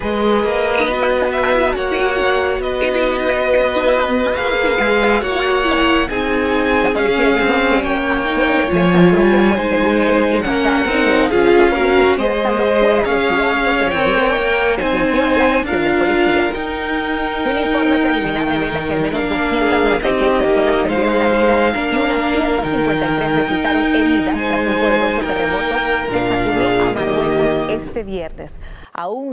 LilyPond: <<
  \new Staff \with { instrumentName = "violin" } { \time 4/4 \tempo 4 = 69 dis''4. e''8 fis''4 dis''4~ | dis''4 f''4 fis''4 gis''4 | f''4 g''4 gis''2 | fis''4 f''4 dis''4 f''4 |
g''4 gis''4 f''4 g''4~ | g''2 f''4 dis''4 | f''2 g''2 | gis''4 g''4 f''4 dis''4 | }
  \new Staff \with { instrumentName = "violin" } { \time 4/4 b'2 cis''4 b'4~ | b'2 cis''4 gis'4~ | gis'4 cis''2 c''4 | ais'4 gis'8 ais'8 c''4 cis''4~ |
cis''4 c''4 ais'2~ | ais'2~ ais'8 gis'8 g'4 | c''4 ais'2. | c''4 ais'4. gis'8 g'4 | }
  \new Staff \with { instrumentName = "viola" } { \time 4/4 gis'4 fis'2.~ | fis'4 gis'4 fis'8 e'8 dis'4 | cis'4. dis'8 f'4 dis'4 | cis'8 dis'8 f'8 fis'8 gis'2 |
ais'4 dis'4 f'4 dis'4~ | dis'2 d'4 dis'4~ | dis'4 d'4 dis'2~ | dis'2 d'4 ais4 | }
  \new Staff \with { instrumentName = "cello" } { \time 4/4 gis8 ais8 b4 ais4 b4~ | b4 ais8 gis8 ais4 c'4 | cis'8 c'8 ais4 f8 g8 gis4 | ais8 c'8 cis'4 gis4 cis'4 |
c'8 ais8 c'4 d'4 dis'4~ | dis'4 dis4 ais4 c'8 ais8 | gis4 ais4 dis4 dis'4 | gis4 ais4 ais,4 dis4 | }
>>